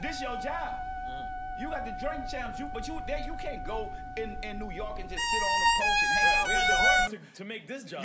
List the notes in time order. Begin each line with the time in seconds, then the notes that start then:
0.00 F#5
5.16 A#5
5.81 G#5
6.45 F#5